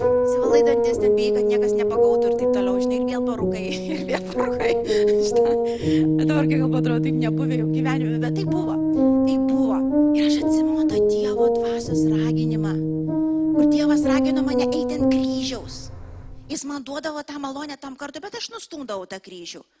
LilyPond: \new Staff \with { instrumentName = "tuba" } { \time 4/4 \tempo 4 = 124 b4 ais4 gis2 | ais4 b2 fis4~ | fis4 b8 ais8 gis4 ais4 | dis1~ |
dis4. dis'4 c'4.~ | c'8 d'4 dis'4 gis4 ais8~ | ais8 dis2~ dis8 dis'4 | d'4 c'4 b4 c'4 | }